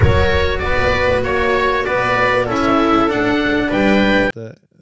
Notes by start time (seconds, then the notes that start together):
0.00 F#3 F#4 A#4 C#5
0.59 B3 D5
0.65 B4
1.23 A#3 C#5
1.84 B3 B4 D5
2.44 C#4 E4 A4 E5
3.08 D4 F#5
3.69 G3 B4 G5